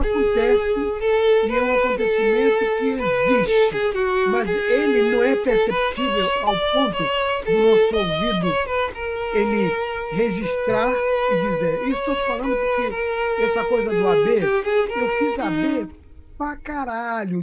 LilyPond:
\new Staff \with { instrumentName = "violin" } { \time 4/4 \tempo 4 = 121 gis'2 a'4 b'4 | a'2 b'4 a'8 gis'8 | fis'4 gis'2 a'8 b'8 | cis''4 d''4 cis''4 a'4 |
dis''4 cis''8 b'8 ais'2~ | ais'4 b'2. | cis''4 b'4 ais'2 | gis'4 g'8 gis'8 ais'4 dis'4 | }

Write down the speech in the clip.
acontece e é um acontecimento que existe, mas ele não é perceptível ao ponto do nosso ouvido ele registrar e dizer. Isso estou te falando porque essa coisa do AB, eu fiz AB pra caralho,